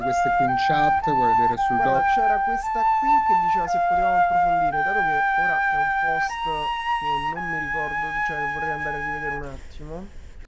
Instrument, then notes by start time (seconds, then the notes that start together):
flute
0.00 F5
0.47 G5
1.01 A5
1.56 G5
2.61 A5
3.66 F5
4.71 G5
6.28 A#5
7.34 G#5